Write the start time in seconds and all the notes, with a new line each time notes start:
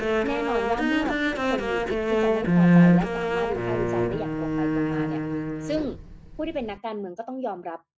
0.00 A3
0.26 A#3
0.78 D#4
1.08 D4
1.36 C4
1.59 A#3
1.89 A3
2.46 F3
3.02 A#3
3.55 A#2
4.12 D#3